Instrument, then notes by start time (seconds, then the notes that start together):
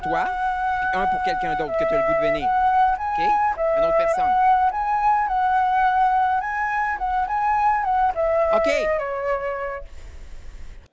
flute
0.00 F#5
1.67 E5
2.39 F#5
2.97 G#5
3.56 E5
4.13 F#5
4.71 G#5
5.28 F#5
6.40 G#5
6.98 F#5
7.27 G#5
7.84 F#5
8.15 E5
8.71 D#5
8.98 C#5